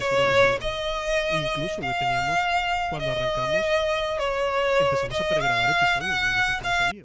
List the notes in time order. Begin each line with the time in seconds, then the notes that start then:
0.00 C#5
0.61 D#5
1.81 F5
2.99 D#5
4.18 C#5
5.11 D#5
5.40 F5
6.00 F#5
6.63 F5